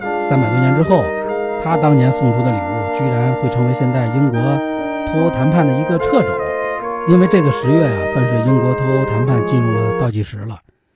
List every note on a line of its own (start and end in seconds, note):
0.00 0.42 G#3
0.00 0.85 D4
0.00 0.84 F4
0.00 0.82 F5
0.42 0.83 F3
0.82 1.23 G3
0.82 1.67 D#4
0.82 5.15 A#4
0.82 1.23 D#5
1.23 1.64 G#3
1.23 4.33 F5
1.67 4.35 A#3
1.67 4.33 D4
4.33 5.98 D#4
4.33 4.76 D#4
4.33 5.97 G5
4.77 5.15 D4
5.15 5.56 C4
5.15 6.80 C5
5.56 5.97 A#3
5.97 6.79 A3
5.97 7.62 F4
5.97 6.39 F5
6.39 6.80 D#5
6.79 7.21 A#3
6.79 8.45 A#4
6.79 7.63 C#5
7.21 7.62 G#3
7.62 8.45 G3
7.62 9.26 D#4
7.62 8.45 D#5
8.45 8.86 G#3
8.45 10.06 G#4
8.45 9.25 C5
8.88 9.29 G3
9.25 10.06 F3
9.25 9.68 G#3
9.25 10.06 C#5
9.68 10.06 A#3